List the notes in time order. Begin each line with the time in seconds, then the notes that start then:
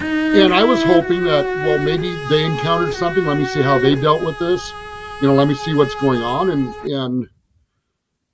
0.00 D#4
0.51 E4
1.00 F#4
1.98 G#4
2.93 F#4
3.93 G#4